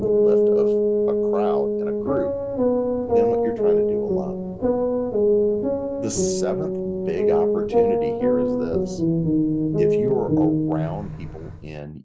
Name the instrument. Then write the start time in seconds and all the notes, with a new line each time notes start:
tuba
0.00 G#3
2.06 C#4
2.57 B3
3.09 A#3
3.57 G#3
4.07 F#3
4.61 B3
5.12 G#3
5.62 C#4
6.15 F#3
7.17 G#3
7.72 A#3
8.20 B3
8.73 F#3
8.98 E3
9.23 D#3
9.73 G#3
10.28 D#3